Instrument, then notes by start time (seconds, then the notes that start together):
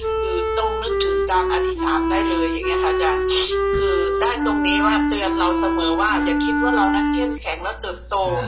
clarinet
0.00 A4
0.86 G4
1.29 F#4
1.75 E4
2.59 F#4
3.47 G4
4.34 D4
5.21 E4
6.08 D4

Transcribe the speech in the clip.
คือต้องนึกถึงการอธิษฐานได้เลยอย่างเงี้ยค่ะอาจารย์คือได้ตรงนี้ว่าเตือนเราเสมอว่า อย่าคิดว่าเรานั้นเข้มแข็งแล้วเติบโต